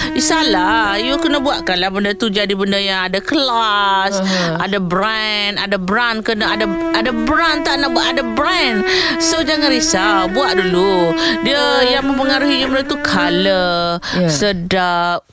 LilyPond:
\new Staff \with { instrumentName = "cello" } { \time 4/4 \tempo 4 = 140 dis'2 e'2 | fis'1~ | fis'1~ | fis'2. e'4~ |
e'8 dis'8 e'2. | fis'4 e'4 dis'4 e'4 | fis'4 e'2 b4 | cis'8 d'8 e'8 cis'8 d'2 | }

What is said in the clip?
Eh, salah. You kena buatkanlah benda tu jadi benda yang ada kelas. Uh-huh. Ada brand. Ada brand. Kena ada ada brand. Tak nak buat ada brand. So, jangan risau. Buat dulu. Dia yang mempengaruhi yang benda tu color. Yeah. Sedap.